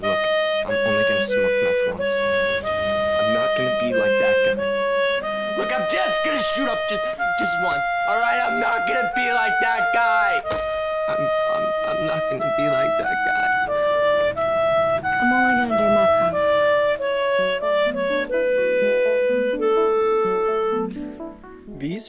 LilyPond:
\new Staff \with { instrumentName = "clarinet" } { \time 4/4 \tempo 4 = 92 dis''4 cis''4 b'4 cis''4 | dis''2 c''4 cis''4 | dis''2. f''4~ | f''2 fis''4 f''4 |
dis''2. e''4 | fis''4 d''4 e''4 fis''4 | e''4 d''4 cis''4 d''8 cis''8 | b'2 a'2 | }